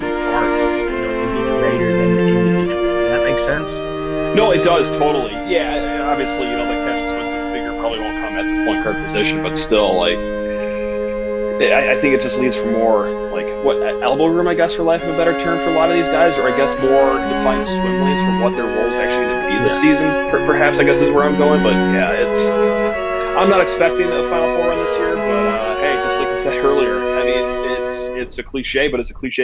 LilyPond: <<
  \new Staff \with { instrumentName = "violin" } { \time 4/4 \tempo 4 = 68 ais'4 c''2 d''4 | dis''2 f''2~ | f''4 g''2 dis''4~ | dis''1~ |
dis''4 f''2 fis''4 | ais''4 gis''2. | fis''4 e''2 dis''4~ | dis''8 e''8 fis''4 dis''2 | }
  \new Staff \with { instrumentName = "violin" } { \time 4/4 f'4. g'8 a'4 ais'4~ | ais'1~ | ais'2. c''4~ | c''1~ |
c''4 cis''2.~ | cis''4 dis''4 cis''4. b'8 | ais'4 b'4 cis''4 b'4~ | b'4 cis''4 b'2 | }
  \new Staff \with { instrumentName = "viola" } { \time 4/4 d'4 c'4 f'2 | g'2 d'2~ | d'4 dis'2. | gis'1~ |
gis'2. cis'4 | fis'2. f'4 | cis'4 gis'4 fis'2 | gis'4 fis'2. | }
  \new Staff \with { instrumentName = "cello" } { \time 4/4 ais4 a4 f4 ais4 | dis2 ais2~ | ais4 dis'4 dis4 gis4~ | gis1~ |
gis4 cis'4. b8 ais8 gis8 | fis4 b4 cis'4 cis4 | fis4 gis4 ais4 b4 | ais8 gis8 ais4 b2 | }
>>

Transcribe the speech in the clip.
the parts you know can be greater than the individual does that make sense No, it does totally. Yeah, obviously, you know that Cassius Winston figure probably won't come at the point guard position, but still, like, I, I, think it just leads for more like what elbow room, I guess, for lack of a better term, for a lot of these guys, or I guess more defined swim lanes for what their role is actually going to be this yeah. season. Per, perhaps, I guess, is where I'm going. But yeah, it's. I'm not expecting a Final Four run this year, but uh, hey, just like you said earlier, I mean, it's it's a cliche, but it's a cliche